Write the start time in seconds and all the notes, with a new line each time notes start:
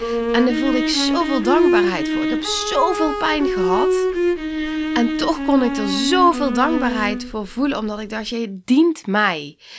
0.00 A#3
0.49 D#4
0.93 C#4
1.20 D#4
1.43 F4
1.93 D#4
2.43 G#4
3.39 F#4
4.14 F4
4.36 D#4
5.34 C#4
6.31 B3